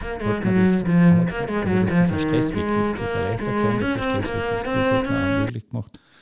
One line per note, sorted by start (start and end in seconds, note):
0.01 0.20 A#3
0.20 0.41 G#3
0.43 0.85 F#3
0.86 1.28 F3
1.29 1.48 A#3
1.48 1.66 G#3
1.66 1.87 F#3
1.90 2.08 F3
2.08 2.50 D#3
2.54 2.96 G#3
2.96 3.38 A#3
3.39 3.81 G#3
3.81 3.99 C#4
3.99 4.20 C4
4.25 4.65 A#3
4.65 5.05 C4
5.05 5.47 C#4